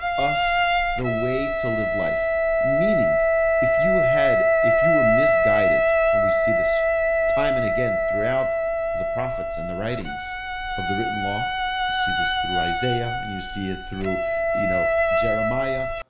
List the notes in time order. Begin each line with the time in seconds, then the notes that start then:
0.00 F5
1.03 E5
10.03 F#5
14.05 E5